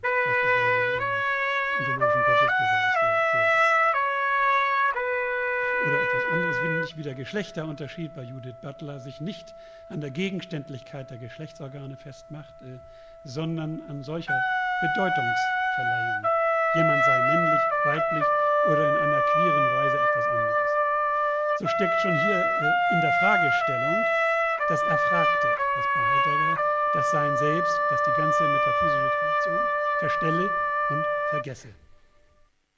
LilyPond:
\new Staff \with { instrumentName = "trumpet" } { \time 4/4 \tempo 4 = 61 b'4 cis''4 d''8 fis''8 e''4 | cis''4 b'2 e''4~ | e''1~ | e''2~ e''8 fis''4.~ |
fis''8 e''4. d''16 e''16 d''4.~ | d''2 e''4 f''4 | e''4 d''4 cis''4 d''4~ | d''1 | }